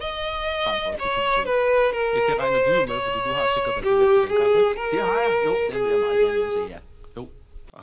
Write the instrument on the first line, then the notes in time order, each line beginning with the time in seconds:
violin
0.00 D#5
0.99 C#5
1.45 B4
1.92 A#4
2.39 C5
2.87 C#5
3.83 G4
4.29 G#4
4.76 A#4
5.72 G#4